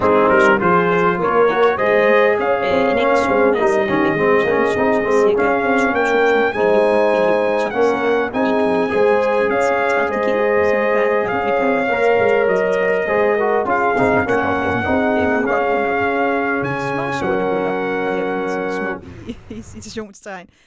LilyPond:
<<
  \new Staff \with { instrumentName = "trumpet" } { \time 4/4 \tempo 4 = 101 gis'8 ais'8 c''4 cis''4 dis''4 | f''2 dis''2~ | dis''4 f''4 g''4 gis''4~ | gis''4 fis''4 gis''2 |
f''4 dis''2 f''4~ | f''4 dis''2 f''4 | fis''2 f''2 | gis''4 fis''2. | }
  \new Staff \with { instrumentName = "horn" } { \time 4/4 dis'4 gis'4 ais'4 c''4 | cis''4. c''8 ais'8 g'8 gis'4~ | gis'2 ais'4 c''4~ | c''4 ais'4 gis'4 c''4 |
cis''4 c''2 cis''4~ | cis''2 c''8 ais'8 gis'4 | ais'4 gis'2.~ | gis'4 ais'2. | }
  \new Staff \with { instrumentName = "trombone" } { \time 4/4 c'4 f'4. fis'8 gis'4~ | gis'4 cis'4 dis'8 cis'8 c'8 cis'8 | dis'8 c'8 cis'2 dis'4~ | dis'4 cis'4 dis'4 gis'4~ |
gis'1 | ais'2 gis'8 fis'8 f'8 dis'8 | cis'4 dis'4 cis'2~ | cis'1 | }
  \new Staff \with { instrumentName = "tuba" } { \time 4/4 gis8 g8 f4 ais4 gis4 | cis'8 c'8 ais8 gis8 g8 dis8 gis8 ais8 | c'8 gis8 cis'8 c'8 ais4 gis4~ | gis4 ais4 c'4 gis4 |
cis'4 gis2 cis'8 c'8 | ais8 gis8 fis4 gis4 cis'8 c'8 | ais4 c'4 cis'2 | cis4 fis2. | }
>>